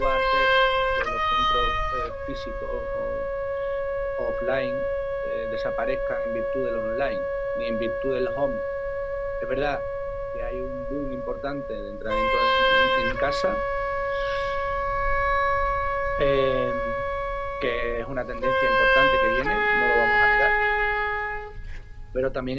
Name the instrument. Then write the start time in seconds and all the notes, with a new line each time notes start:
oboe
0.00 C5
1.04 D#5
2.09 C#5
12.09 C5
13.14 C#5
18.41 C5
19.44 G#4